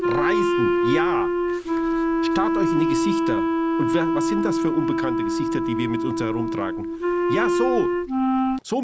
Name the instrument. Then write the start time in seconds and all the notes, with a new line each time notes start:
clarinet
0.00 F4
1.64 E4
6.99 F4
8.06 C4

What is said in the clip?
Reißen! Ja! Starrt euch in die Gesichter Und wer, was sind das für unbekannte Gesichter, die wir mit uns herumtragen? Ja, so! So